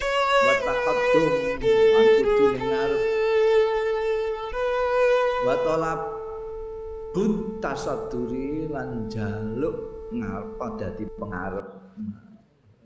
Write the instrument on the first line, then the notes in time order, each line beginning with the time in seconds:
violin
0.00 C#5
0.60 B4
1.61 A4
2.23 G#4
2.59 A4
4.52 B4
5.79 A4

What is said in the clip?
Wa taqaddum an kudu ning ngarep. Wa talab but tasaduri lan jaluk ngarep dadi pengarep.